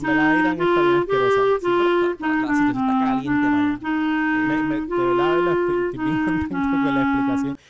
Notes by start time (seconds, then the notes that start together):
0.01 D#4
0.56 F4
1.06 G4
1.60 F4
2.19 D#4
2.45 D4
2.72 C4
3.23 D4
3.81 D#4
4.87 F4
5.94 D#4
6.49 C#4